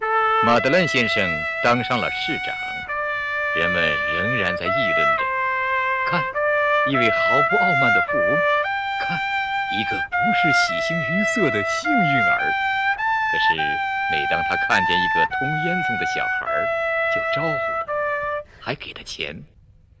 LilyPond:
\new Staff \with { instrumentName = "trumpet" } { \time 4/4 \tempo 4 = 104 a'4 e''2 fis''4~ | fis''4 d''2. | e''4 c''2 d''4 | e''4 f''4 d''4 g''4~ |
g''4. f''4 e''4.~ | e''8 f''4 g''4 a''4 g''8~ | g''4. a''4 fis''4.~ | fis''8 e''2~ e''8 d''4 | }